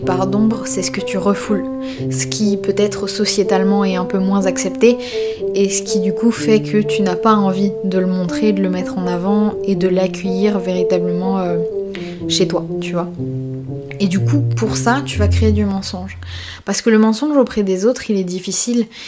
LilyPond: \new Staff \with { instrumentName = "tuba" } { \time 4/4 \tempo 4 = 123 c4 c'4 b4 c'4 | c4 g2 a4 | b4 c'4 b8 a8 g4 | a4 d4 a2~ |
a4 d'4 c'8 ais8 a8 g8 | f4 ais4 a4 ais8 a8 | g8 f8 e4 f4 c4 | cis4 ais,4 c4 f,4 | }